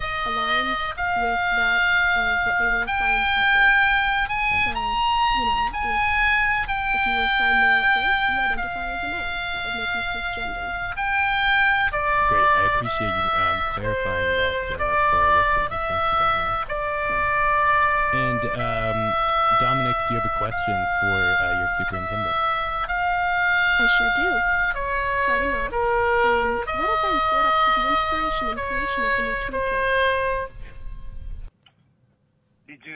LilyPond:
\new Staff \with { instrumentName = "oboe" } { \time 4/4 \tempo 4 = 63 dis''4 f''2 g''4~ | g''8 gis''8 ais''4 gis''4 g''4~ | g''4 f''2~ f''8 g''8~ | g''8 d''4 e''4 c''4 d''8~ |
d''8 e''4 d''2 e''8~ | e''4. f''4. e''4 | f''2 cis''4 ais'4 | dis''2 cis''4 c''4 | }